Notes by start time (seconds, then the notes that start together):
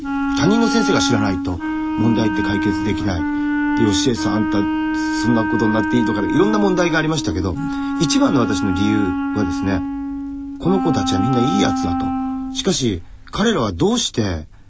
0.00 C#4
1.56 D#4
3.13 D4
4.13 D#4
7.50 C#4
10.60 C4